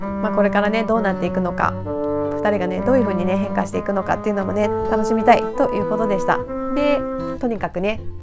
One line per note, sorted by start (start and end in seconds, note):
0.00 0.92 G3
0.93 1.83 F#3
1.83 2.76 D3
2.76 3.68 G3
3.72 4.60 G#3
4.60 5.52 A3
5.52 6.44 B3
6.46 7.37 C4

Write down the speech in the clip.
まあ、これからねどうなっていくのか。2人がねどういう風にね変化していくのかっていうのもね楽しみたいということでした。でとにかくね